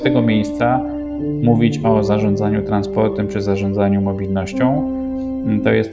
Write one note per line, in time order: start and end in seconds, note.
0.00 1.18 D4
1.18 1.79 D3
1.82 4.52 G3
4.52 5.73 C4